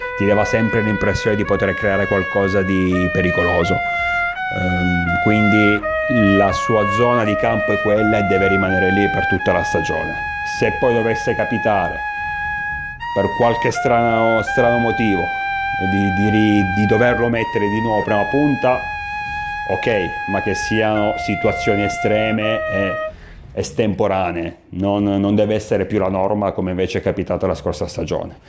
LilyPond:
\new Staff \with { instrumentName = "trumpet" } { \time 4/4 \tempo 4 = 83 b'2 cis''2 | dis''4 f''4 fis''4 f''4 | dis''4 cis''4 dis''4 f''4 | g''4 gis''2.~ |
gis''2 ais''4 f''4 | g''1 | ais''4 gis''2.~ | gis''4 f''2 dis''4 | }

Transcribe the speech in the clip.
ti dava sempre l'impressione di poter creare qualcosa di pericoloso. Um, quindi la sua zona di campo è quella e deve rimanere lì per tutta la stagione. Se poi dovesse capitare per qualche strano, strano motivo di, di, di doverlo mettere di nuovo prima punta, ok, ma che siano situazioni estreme. E, estemporanee, non, non, deve essere più la norma come invece è capitato la scorsa stagione.